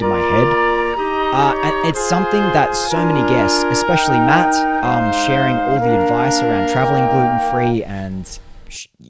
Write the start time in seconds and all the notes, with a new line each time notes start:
0.00 A#3 F4 D5 A#5
0.95 D#4 G4 D#5
1.46 C#5
1.91 F4 G#4 C5 G#5
2.89 D4 F4 A#4
3.85 D#4 G5
4.83 G#3 C5 F5
5.79 A#3 D4 A#4
6.78 D#3 A#3 G5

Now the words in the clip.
in my head. Uh, and it's something that so many guests, especially Matt, um, sharing all the advice around traveling gluten free and sh-